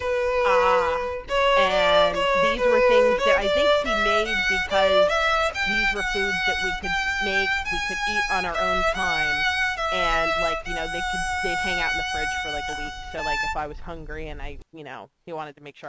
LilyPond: \new Staff \with { instrumentName = "violin" } { \time 4/4 \tempo 4 = 141 b'2. cis''4 | d''4 cis''4 b'4. cis''8 | d''4 e''4 fis''4 d''4 | e''4 g''4 fis''2 |
g''2 gis''2 | e''4 fis''2 e''4~ | e''4 fis''2.~ | fis''2. a''4 | }